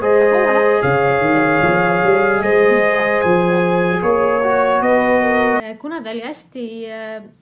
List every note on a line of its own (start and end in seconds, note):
0.00 0.80 G#3
0.00 4.41 G#4
0.00 0.80 C5
0.00 0.82 D#5
0.81 1.20 C#3
0.81 2.41 C#5
0.81 2.42 F5
1.20 1.60 D#3
1.62 2.02 F3
2.03 2.42 G3
2.42 3.22 G#3
2.42 4.02 C5
2.42 3.21 D#5
3.21 4.02 F3
3.21 4.01 G#5
4.02 4.81 A#3
4.02 4.82 C#5
4.43 5.60 F#4
4.81 5.60 B3
4.81 5.21 B4
4.81 5.60 D#5
5.21 5.60 A#4